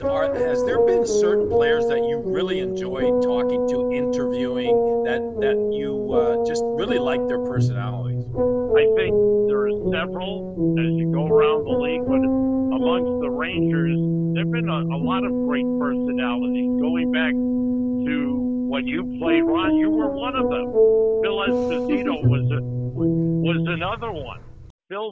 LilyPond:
\new Staff \with { instrumentName = "tuba" } { \time 4/4 \tempo 4 = 81 cis'8 b8 ais8 gis8 ais4 fis4 | b2~ b16 ais4 gis8.~ | gis16 ais4 b4 b,4 b8 a16~ | a16 gis4 fis4 e4 a8 b16~ |
b16 c'4 b4 e4.~ e16~ | e16 b2.~ b8.~ | b2 e'8 dis'8 cis'8 b8 | a4 b4 b,4 e4 | }